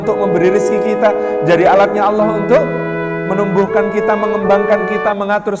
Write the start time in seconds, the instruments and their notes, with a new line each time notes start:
0.00 tuba G#3, trombone B3, horn D#4, trumpet G#4
2.16 tuba E3, trombone E4, horn G#4, trumpet B4
3.66 tuba A3, horn A4, trumpet C#5
4.41 tuba G#3, trombone F#4, trumpet D5
4.77 tuba F#3